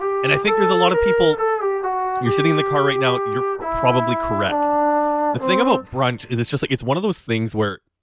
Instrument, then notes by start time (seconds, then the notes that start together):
trombone
0.00 G4
0.47 A4
0.92 A#4
1.38 A4
1.60 G4
1.83 F#4
2.25 G4
3.61 E4
4.49 D4
5.38 C4